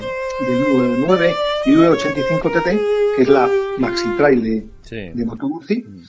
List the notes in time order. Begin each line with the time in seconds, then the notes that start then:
0.00 C5
1.08 D5
1.62 D#5
1.92 C#5
2.15 C5
2.43 A#4
2.70 G#4
3.24 G4
3.81 F4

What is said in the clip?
del V9 y V85 TT, que es la Maxi Trail de, de Moto Guzzi,